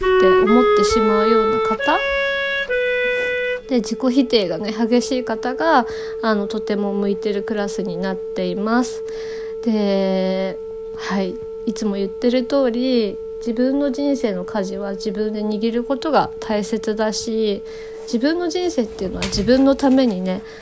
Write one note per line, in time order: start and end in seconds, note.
0.01 0.45 F#4
0.45 0.89 G#4
0.89 1.78 A4
1.78 2.68 C#5
2.68 3.58 B4
3.60 20.61 A4